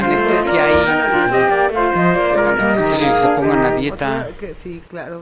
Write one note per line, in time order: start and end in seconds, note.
0.00 0.46 A3
0.00 0.85 F4
0.00 0.43 C5
0.00 0.22 F5
0.24 0.46 D#5
0.45 0.88 A#3
0.45 1.31 A#4
0.45 0.85 D5
0.85 1.07 D#4
0.85 1.09 D#4
0.85 1.70 G5
1.09 1.28 D4
1.09 1.29 F4
1.28 1.48 C4
1.28 1.72 G4
1.28 1.49 D#5
1.48 1.69 A#3
1.48 1.70 D5
1.69 1.91 A3
1.69 2.55 F4
1.69 2.36 C5
1.69 1.94 F5
1.94 2.15 F3
1.94 2.14 D#5
2.14 2.34 A#3
2.14 2.57 D5
2.34 2.55 G#3
2.34 2.76 A#4
2.55 2.80 G3
2.55 2.77 A#3
2.55 3.00 D#5
2.76 3.01 D#3
2.76 3.18 D#4
2.76 2.97 G4
2.99 3.43 A#3
2.99 3.41 G#4
2.99 3.42 F5
3.18 3.40 D4
3.41 3.87 D#3
3.41 3.88 D#4
3.41 3.84 G4
3.41 3.85 D#5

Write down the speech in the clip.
anestesia que se ahí pongan a dieta. Que hagan ejercicio y que se pongan a dieta Otra que sí, claro,